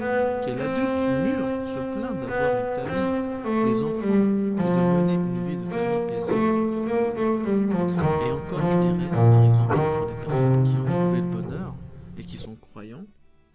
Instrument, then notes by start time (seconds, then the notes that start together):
double bass
0.00 B3
0.57 C4
2.28 B3
2.88 C4
3.44 A3
4.01 G3
4.58 F3
5.71 A#3
6.31 A3
6.87 A#3
7.16 A3
7.44 G3
7.71 F3
8.01 D#3
8.59 F3
9.14 A#2
9.74 D#3
10.30 C3
10.87 F3